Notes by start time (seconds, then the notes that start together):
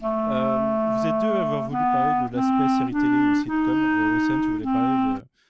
0.00 A3
1.70 B3
2.33 C4
2.90 D4
3.45 D#4
4.61 C4